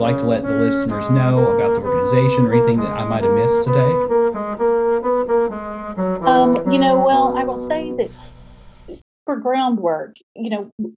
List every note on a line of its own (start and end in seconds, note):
0.00 0.41 C#3
0.41 0.87 C#4
0.88 1.34 G#3
1.35 1.80 A#3
1.83 2.49 B3
2.49 2.72 A#3
2.76 3.20 G#3
3.20 3.65 A#3
3.65 4.08 B3
4.08 4.31 A#3
4.33 4.56 G#3
4.58 5.01 A#3
5.01 5.24 B3
5.27 5.49 A#3
5.49 5.95 G#3
5.96 6.19 F#3
6.19 6.64 E3
6.64 7.08 F#3
7.08 8.00 B2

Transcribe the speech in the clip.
like to let the listeners know about the organization or anything that i might have missed today? Um, you know, well, I will say that for groundwork, you know,